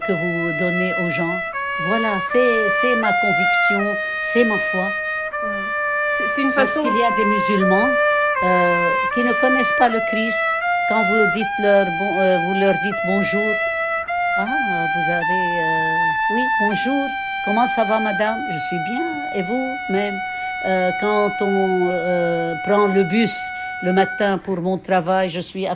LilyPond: \new Staff \with { instrumentName = "trumpet" } { \time 4/4 \tempo 4 = 79 e''2 cis''4 d''4 | f''4 dis''2 d''4~ | d''4 c''4 d''4 c''4 | d''4 e''4 f''4 g''4~ |
g''4 e''4. f''8 g''4 | a''2 g''2 | fis''1~ | fis''1 | }